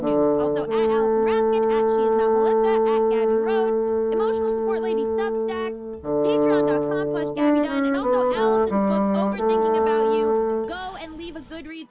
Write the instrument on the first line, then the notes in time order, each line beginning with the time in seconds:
bassoon
0.00 D3
0.65 A3
6.02 D3
7.34 D4
7.67 C#4
8.01 B3
8.33 A3
8.69 G3
9.36 A3